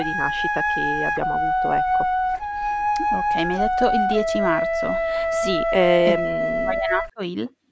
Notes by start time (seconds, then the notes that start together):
0.00 G#5
1.19 F#5
2.39 G#5
3.56 F#5
4.12 E5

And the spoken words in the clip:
e di nascita che abbiamo avuto, ecco. Okay, mi hai detto il 10 marzo. Sì, ehm poi è nato il?